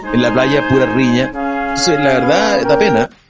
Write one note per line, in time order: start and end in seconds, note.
0.00 1.30 G#3
0.00 1.32 D#4
0.00 1.33 C5
0.00 1.33 G#5
1.31 1.74 C#3
1.31 3.06 C#4
1.31 2.63 G#4
1.31 2.62 F5
1.77 2.20 C#4
2.20 2.63 B3
2.62 3.06 A#3
2.62 3.06 A#4
2.62 3.05 G5